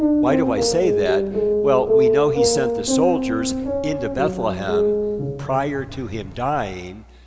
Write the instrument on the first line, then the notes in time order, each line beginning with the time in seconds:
tuba
0.00 D4
0.28 C4
0.57 A#3
0.81 G#3
1.05 G3
1.33 G#3
1.87 A3
2.34 A#3
2.87 C4
3.65 C#4
4.17 F#3
4.66 G#3
5.18 C#3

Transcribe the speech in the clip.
Why do I say that? Well, we know he sent the soldiers into Bethlehem prior to him dying.